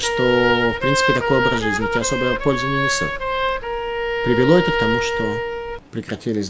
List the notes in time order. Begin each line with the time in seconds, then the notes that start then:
0.02 A#4
0.81 C5
1.20 A#4
1.60 G#4
1.80 A#4
2.00 C5
2.39 C#5
3.19 C5
3.61 A#4